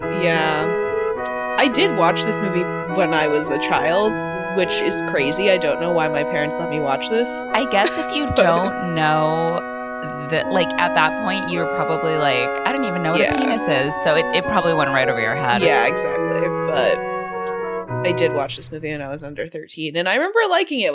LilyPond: <<
  \new Staff \with { instrumentName = "trumpet" } { \time 4/4 \tempo 4 = 104 e''2 dis''4 e''4~ | e''4 fis''4 a''4 gis''4~ | gis''4 fis''2.~ | fis''1~ |
fis''2 gis''2 | f''2. fis''8 gis''8 | a''4 gis''4 fis''4 f''8 dis''8 | d''8 cis''2~ cis''8 b'4 | }
  \new Staff \with { instrumentName = "horn" } { \time 4/4 b'1~ | b'1~ | b'1~ | b'4 dis''2.~ |
dis''1 | cis''2. a'8 b'8 | cis''2. b'4~ | b'2 ais'4 fis'4 | }
  \new Staff \with { instrumentName = "trombone" } { \time 4/4 gis'2 fis'4 gis'4~ | gis'4 fis'8 e'8 fis'4 e'4~ | e'4 dis'2.~ | dis'4 fis'2.~ |
fis'2 dis'2 | gis'2. fis'4~ | fis'4 f'4 fis'4 gis'4~ | gis'4 fis'4. e'8 dis'4 | }
  \new Staff \with { instrumentName = "tuba" } { \time 4/4 e8 fis8 gis8 a8 b4 e4~ | e4 dis'8 cis'8 dis'8 b8 e8 fis8 | gis8 e8 b2.~ | b1~ |
b2 c'2 | cis'2. d'4 | cis'8 b8 cis'4 ais4 gis8 fis8 | e4 fis2 b,4 | }
>>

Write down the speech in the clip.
Yeah. I did watch this movie when I was a child, which is crazy. I don't know why my parents let me watch this. I guess if you But- don't know that, like, at that point, you're probably like, I don't even know what Yeah. a penis is. So it, it probably went right over your head. Yeah, exactly. But I did watch this movie when I was under 13 and I remember liking it